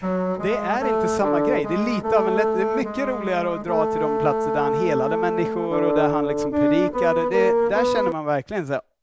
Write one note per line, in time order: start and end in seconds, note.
0.01 0.38 F#3
0.38 0.79 G#3
0.80 1.20 A3
1.21 1.61 D3
1.63 2.02 G#3
2.02 2.83 A3
2.83 3.64 G#3
3.67 5.69 A3
5.69 6.50 D3
6.50 6.91 D4
6.92 7.31 B3
7.31 7.71 A#3
7.72 8.12 B3